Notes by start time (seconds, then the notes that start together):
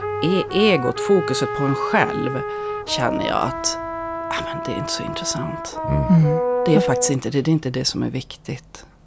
0.00 G#4
0.48 F#4
0.95 G#4
2.86 D#4
3.34 E4
5.74 D#4
6.21 B3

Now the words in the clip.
e egot, fokuset på en själv, känner jag att ah, men det är inte så intressant. Mm. Mm. Det är faktiskt inte det, det är inte det som är viktigt